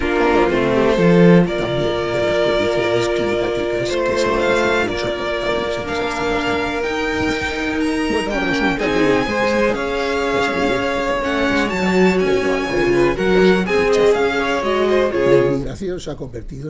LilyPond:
<<
  \new Staff \with { instrumentName = "violin" } { \time 4/4 \tempo 4 = 123 ais'4 c''2 d''4~ | d''1 | c''4 f''4 d''2 | f''2 g''2 |
ais''4 g''4 gis''2 | f''2. fis''4 | a''4 gis''2 fis''4 | gis''8 dis''8 f''4 dis''4 cis''4 | }
  \new Staff \with { instrumentName = "violin" } { \time 4/4 f'4. g'8 a'4 ais'4~ | ais'1 | c''2 ais'2~ | ais'1~ |
ais'2 gis'4 c''4 | cis''1~ | cis''2~ cis''8 b'8 ais'4 | gis'4. cis''4 c''8 gis'4 | }
  \new Staff \with { instrumentName = "viola" } { \time 4/4 d'4 c'4 f'2~ | f'1~ | f'1 | d'2 dis'2~ |
dis'4 cis'4 dis'4 gis'4~ | gis'2. cis'4 | fis'2 f'4 fis'4 | gis'2 fis'4 f'4 | }
  \new Staff \with { instrumentName = "cello" } { \time 4/4 ais4 a4 f4 ais4~ | ais1 | a2 ais2~ | ais2 dis'2~ |
dis'4 ais4 c'4 gis4 | cis'2. a8 gis8 | fis4 cis'4 cis4 fis4 | c'4 cis'4 gis4 cis4 | }
>>